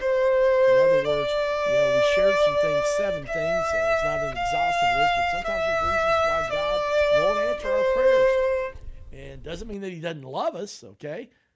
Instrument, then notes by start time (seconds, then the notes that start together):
violin
0.00 C5
1.04 D5
3.27 E5
4.34 F5
5.43 E5
6.50 D5
7.63 C5